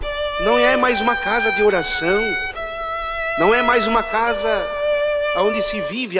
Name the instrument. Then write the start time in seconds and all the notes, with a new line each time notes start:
violin
0.02 D5
0.87 G5
1.68 F#5
2.54 E5
4.26 D5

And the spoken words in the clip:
não é mais uma casa de oração, não é mais uma casa onde se vive